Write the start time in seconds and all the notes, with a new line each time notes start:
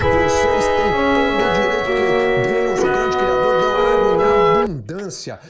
0.00 E4 G#4 B4 E5
0.48 D#4
0.92 C#4 C#5
1.40 B3
1.85 A#3 F#4
2.80 B3 B4 D#5
3.73 A#3 G#4
4.18 G#3 E5